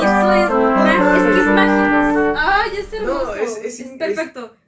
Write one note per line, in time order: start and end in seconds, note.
0.00 0.46 G3
0.00 0.48 B3
0.00 0.24 G4
0.00 0.48 D5
0.25 0.49 F4
0.46 0.70 A3
0.46 0.95 C4
0.46 0.97 E4
0.46 1.43 C5
0.75 0.96 G3
0.95 1.43 F#3
0.95 2.37 D4
0.95 1.66 A4
1.44 1.89 G3
1.44 1.91 A#4
1.66 2.13 G4
1.89 2.36 D3
1.89 2.38 A4
2.13 2.37 F#4